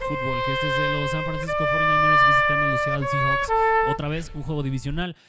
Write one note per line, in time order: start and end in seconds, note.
0.00 1.46 C5
1.46 2.98 D5
3.01 3.48 C#5
3.48 3.98 A4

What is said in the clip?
Football, que este es de los San Francisco 49ers visitando a los Seattle Seahawks. Otra vez un juego divisional.